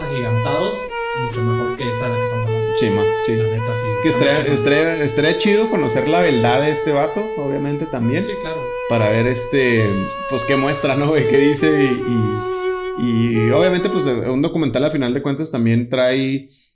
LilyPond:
\new Staff \with { instrumentName = "violin" } { \time 4/4 \tempo 4 = 135 b'2 ais'4 fis'4 | b'4. a'2~ a'8 | b'2 gis'4 a'4~ | a'1~ |
a'2 b'2~ | b'2 cis''2~ | cis''4 a'4 g'4 fis'4~ | fis'2 gis'4 fis'4 | }